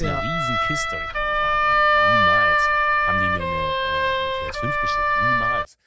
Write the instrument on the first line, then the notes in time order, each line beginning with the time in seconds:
oboe
0.03 E5
1.14 D5
3.39 C5
4.53 D5